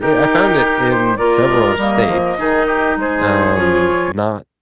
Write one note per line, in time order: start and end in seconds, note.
0.00 1.17 D#3
0.00 1.17 D#4
0.00 1.18 G4
0.00 0.90 A#4
0.90 1.16 C5
1.16 1.47 A#3
1.16 1.77 F4
1.16 2.36 A#4
1.16 1.75 D5
1.48 1.77 G#3
1.77 2.07 G3
1.77 2.38 A#3
1.77 2.98 D#5
2.08 2.37 F3
2.38 2.96 D#3
2.38 3.56 D#4
2.38 2.66 G#4
2.66 2.96 G4
2.96 3.55 G#3
2.96 4.12 G#4
2.96 3.55 C5
3.55 4.12 F3
3.55 4.12 F4
3.55 4.12 C#5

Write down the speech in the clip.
I found it in several states. Um, not.